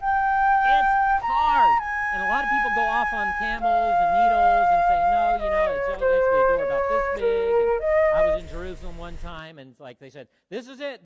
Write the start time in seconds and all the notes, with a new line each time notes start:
0.00 G5
1.21 A#5
1.79 G#5
3.59 F5
5.39 D#5
5.66 C#5
6.00 C5
6.57 C#5
7.20 A#4
7.79 D#5